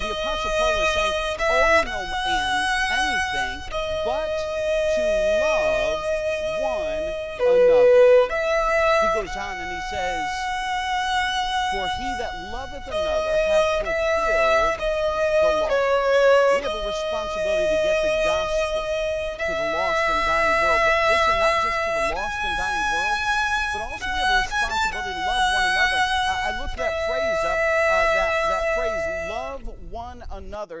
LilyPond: \new Staff \with { instrumentName = "violin" } { \time 4/4 \tempo 4 = 65 dis''4. e''8 fis''2 | dis''1 | b'4 e''4 fis''2~ | fis''2 dis''4 e''4 |
dis''4 cis''4 dis''2~ | dis''4 e''2. | gis''2 fis''8 gis''16 a''16 fis''4~ | fis''4 e''2. | }